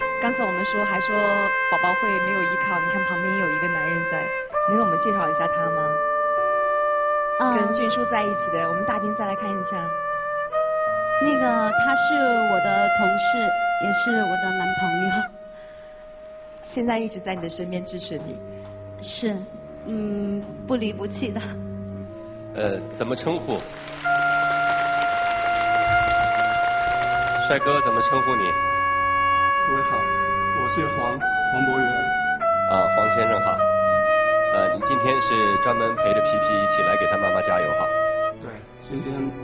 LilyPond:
\new Staff \with { instrumentName = "trumpet" } { \time 4/4 \tempo 4 = 50 c''2.~ c''8. d''16~ | d''1~ | d''8. dis''4 f''2 fis''16~ | fis''8. dis''2.~ dis''16~ |
dis''1 | f''2. cis''4~ | cis''2 fis''4 e''4 | dis''4 cis''4 dis''2 | }